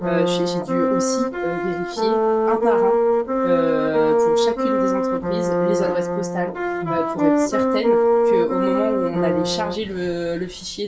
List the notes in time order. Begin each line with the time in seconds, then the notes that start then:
0.00 F3
0.66 C4
1.31 F4
1.95 A3
2.59 A#3
3.26 C4
3.92 A#3
4.55 C4
5.21 F3
6.54 F4
6.84 E4
7.17 D4
7.51 C4
7.82 A#3
8.47 C4
9.13 F3